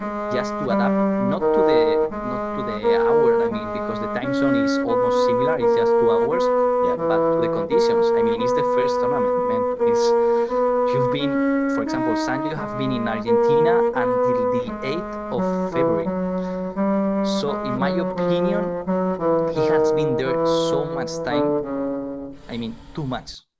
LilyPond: \new Staff \with { instrumentName = "bassoon" } { \time 4/4 \tempo 4 = 86 gis4 g4 dis4 gis4 | ais4 gis4 cis'4 b4 | ais4 b4 e4 ais4 | b2 ais4 b4 |
cis'4 dis'4 gis4 ais4 | b4 gis4 fis8 e8 fis4 | g4 gis8 fis8 f4 fis8 e8 | dis4 e4. d8 cis4 | }